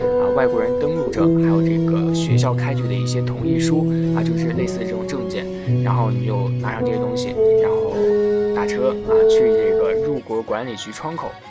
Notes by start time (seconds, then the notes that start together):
0.00 B3
1.16 E3
2.28 B2
3.40 E3
4.54 F#3
5.66 B2
6.78 B3
7.34 A3
7.91 G#3
9.06 A3